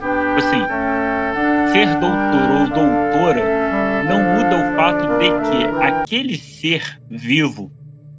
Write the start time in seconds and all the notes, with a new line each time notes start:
0.00 B3 D4 G4 G5
0.68 A3 C#4 A4
1.33 D4 F#5
1.99 G3 A#4 G5
2.67 D3 A4 F5
3.35 A3 C#4 E5
3.70 G3
4.04 F3 D4 F5
4.72 D5
5.07 A#3 F4
5.37 A3 A#4 E5
5.69 E3
5.76 G5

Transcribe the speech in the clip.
Tipo assim, ser doutor ou doutora não muda o fato de que aquele ser vivo,